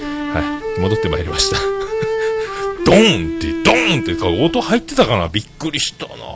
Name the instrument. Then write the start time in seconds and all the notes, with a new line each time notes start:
viola
0.00 D4
0.60 A4
1.27 G4
1.87 A4
2.45 G4
2.78 F4
3.06 E4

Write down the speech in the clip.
はい、戻ってまいりました。ドンって、ドンって音入ってたかな？びっくりしたな